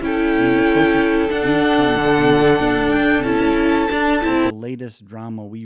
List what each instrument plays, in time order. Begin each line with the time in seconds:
0.00 cello C#4, viola E4, violin A4 G5
1.28 viola D4, cello D4, violin F#5
1.95 cello D3
2.59 cello D4
2.90 violin G5
3.22 cello C#4, viola E4, violin A5
3.89 viola D4, cello D4
4.21 cello C4, viola E4